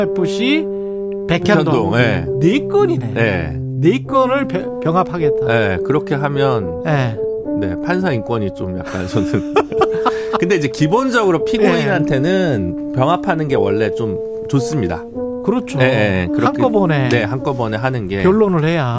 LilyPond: \new Staff \with { instrumentName = "tuba" } { \time 4/4 \tempo 4 = 107 g2~ g8 f8 e8 c8 | g4 c2~ c16 c'8.~ | c'16 b4 a4 g4 a8 b16~ | b16 cis'8 a8 d'4 cis'4.~ cis'16~ |
cis'16 d'4 a2 cis'8.~ | cis'16 a4 d'2~ d'8. | a2 ais4 b4 | cis'4 d'2 cis'4 | }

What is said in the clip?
FC 백현동 백현동. 예. 네 건이네. 예. 네 건을 벼- 병합하겠다. 예. 그렇게 하면 예. 네, 판사 인권이 좀 약간 저는 근데 이제 기본적으로 피고인한테는 병합하는 게 원래 좀 좋습니다. 그렇죠. 예, 예. 그렇게- 한꺼번에 네, 한꺼번에 하는 게 결론을 해야.